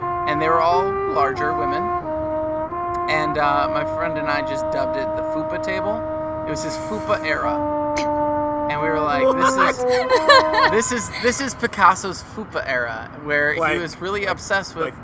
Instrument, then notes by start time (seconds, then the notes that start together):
trombone
0.00 F4
0.70 G4
1.35 F4
2.03 D#4
2.70 F4
3.38 D#4
7.40 D4
9.09 C4
9.74 B3
10.13 D#4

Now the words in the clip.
and they were all larger women. And uh, my friend and I just dubbed it the Fupa table. It was his Fupa era, and we were like, this is this is this is Picasso's Fupa era, where Like- he was really obsessed with like